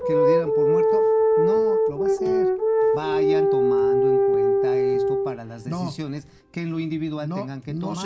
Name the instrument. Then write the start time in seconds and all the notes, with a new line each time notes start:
horn
0.00 B4
0.43 A4
1.95 G4
2.16 F#4
2.58 A4
3.01 G4